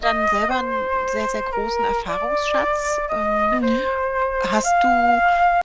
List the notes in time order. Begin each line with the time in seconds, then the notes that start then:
0.01 D#5
0.50 C5
1.52 A#4
2.07 D5
3.08 D#5
3.61 C5
4.63 F5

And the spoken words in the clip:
dann selber einen sehr, sehr großen Erfahrungsschatz. Ähm, Mhm. hast du,